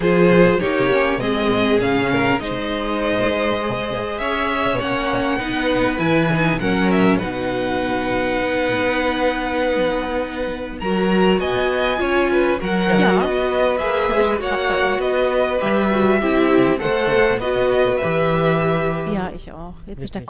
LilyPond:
<<
  \new Staff \with { instrumentName = "violin" } { \time 4/4 \tempo 4 = 100 c''4 cis''4 dis''4 f''4 | dis''2. e''4 | fis''2 gis''4 fis''8 e''8 | fis''1~ |
fis''2 ais''4 gis''4~ | gis''4 fis''4 dis''4 e''4 | fis''4 dis''4 e''2 | fis''4 dis''4 e''2 | }
  \new Staff \with { instrumentName = "violin" } { \time 4/4 gis'4 g'4 gis'4. ais'8 | c''2. cis''4~ | cis''4 b'2 ais'4 | b'1~ |
b'2 ais'4 dis''4 | cis''8 b'8 ais'4 b'2 | cis''4 b'2 g'4 | c''4 b'2. | }
  \new Staff \with { instrumentName = "viola" } { \time 4/4 f'4 dis'8 cis'8 c'4 cis'4 | dis'2 gis'2 | cis'4 dis'4 e'8 dis'8 cis'4 | dis'1~ |
dis'2 fis'2 | f'4 fis'2 gis'4 | fis'2 g'8 fis'8 e'4 | a'4 fis'4 g'2 | }
  \new Staff \with { instrumentName = "cello" } { \time 4/4 f4 ais4 gis4 cis4 | gis2. cis'4 | ais4 b4 e4 fis4 | b,2 b2~ |
b2 fis4 b4 | cis'4 fis4 b4 ais8 gis8 | ais4 b4 g4 c'4 | a4 b4 e2 | }
>>